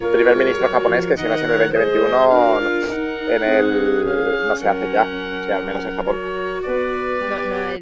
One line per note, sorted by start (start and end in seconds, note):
0.00 0.29 A#3
0.00 0.56 F4
0.00 1.15 A#4
0.00 1.12 C#5
0.29 0.56 G#3
0.56 0.85 F#3
0.56 1.14 F#4
0.87 1.15 F3
1.15 1.72 D#3
1.15 1.73 A#4
1.15 1.44 D#5
1.15 1.74 F#5
1.46 1.70 C#5
1.70 2.28 G#3
1.70 2.31 G#4
1.70 2.28 C5
1.70 2.29 D#5
2.28 2.86 D4
2.28 2.59 F#4
2.28 3.46 A#4
2.28 2.86 F5
2.59 2.88 F4
2.88 3.45 D#4
2.88 4.05 D#4
2.88 4.06 F#5
3.45 4.03 C4
3.45 4.60 G#4
4.04 4.61 C#4
4.04 6.06 C#4
4.04 4.60 F5
4.60 6.63 F#3
4.60 6.62 A#4
4.60 6.04 F#5
6.06 7.19 F#4
6.06 6.62 C#5
6.62 7.77 B3
6.62 7.77 B4
6.62 7.77 D5
7.19 7.77 G4